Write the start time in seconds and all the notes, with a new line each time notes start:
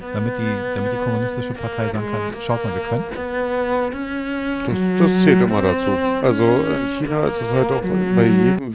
0.00 B3
1.55 A#3
1.96 G#3
2.32 A#3
3.16 B3
3.92 C#4
4.70 F#3
5.48 C4
6.24 C#4
7.06 A#3
7.83 F#3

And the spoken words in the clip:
damit die, damit die kommunistische Partei sagen kann, schaut mal, wir können's? Das, das zählt immer dazu. Also in China ist es halt auch bei jedem